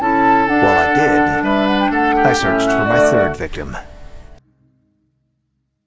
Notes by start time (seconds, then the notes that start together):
0.00 C#4 E4 A4 A5
0.47 D4 F#5
0.95 D3
1.42 G3 B4 E5
1.67 F#5
1.79 G5
1.89 A3 A4 F#5
2.15 G4
2.38 A2 C#4 E5
2.67 F#4
2.85 D3 A3 D5